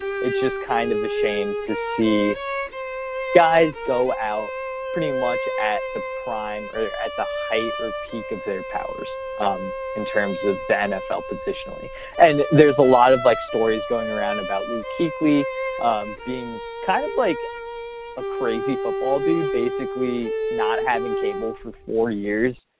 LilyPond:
\new Staff \with { instrumentName = "violin" } { \time 4/4 \tempo 4 = 89 g'4 gis'4. ais'8 c''8 cis''8 | c''4. ais'8 c''2~ | c''2 d''2 | c''1~ |
c''2 d''4 e''4 | d''2 c''2 | ais'2. g'4~ | g'2 a'4 g'4 | }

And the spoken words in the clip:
It's just kind of a shame to see guys go out pretty much at the prime or at the height or peak of their powers um, in terms of the NFL positionally. And there's a lot of like stories going around about Luke Kuechly um, being kind of like a crazy football dude, basically not having cable for four years